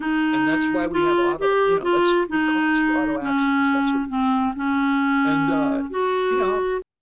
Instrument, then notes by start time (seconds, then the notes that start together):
clarinet
0.00 D#4
0.90 F4
1.38 G4
1.81 F4
2.28 D#4
3.20 C#4
4.08 C4
4.55 C#4
5.90 F#4